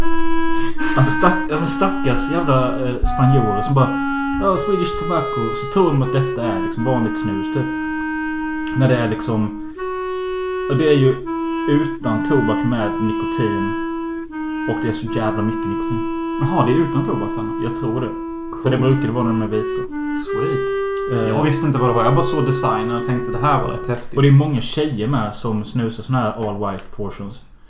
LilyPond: \new Staff \with { instrumentName = "clarinet" } { \time 4/4 \tempo 4 = 80 e'4 dis'4 cis'2 | b4 cis'4 gis'2 | fis'8 e'8 dis'2.~ | dis'4 fis'2 e'4 |
d'4 e'2 dis'4 | e'1~ | e'4 d'8 e'8 fis'8 d'8 g'4~ | g'8 e'8 fis'2. | }